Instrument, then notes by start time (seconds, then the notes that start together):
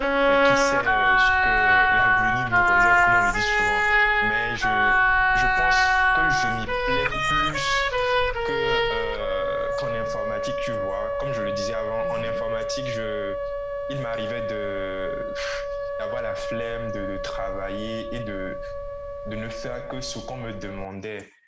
oboe
0.00 C#4
0.84 F#4
2.50 F4
3.33 G#4
4.61 F#4
6.67 B4
7.11 D#5
7.53 C#5
7.91 B4
8.34 A#4
9.17 C#5